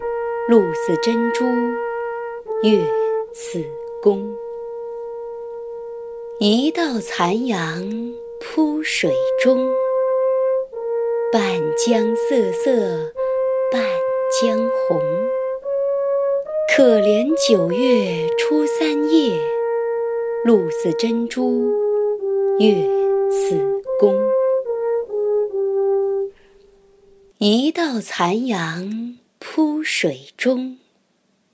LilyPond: \new Staff \with { instrumentName = "horn" } { \time 4/4 \tempo 4 = 73 ais'2. a'4 | ais'1~ | ais'2. c''4~ | c''4 ais'2. |
c''2. cis''4 | dis''4 cis''8 b'8 ais'2~ | ais'2 gis'4 g'4~ | g'4 c''4 ais'8 gis'8 g'4 | }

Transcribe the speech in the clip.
露似真珠，月似弓。一道残阳铺水中，半江瑟瑟半江红。可怜九月初三夜，露似真珠，月似弓。一道残阳铺水中，